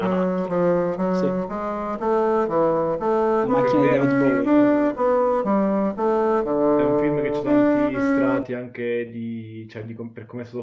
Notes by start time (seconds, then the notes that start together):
0.00 F#3
0.48 F3
0.97 F#3
1.48 G#3
1.99 A3
2.47 E3
2.99 A3
3.47 B3
3.97 C#4
4.44 D4
4.96 B3
5.44 G3
5.96 A3
6.44 D3
7.44 D4
7.92 C#4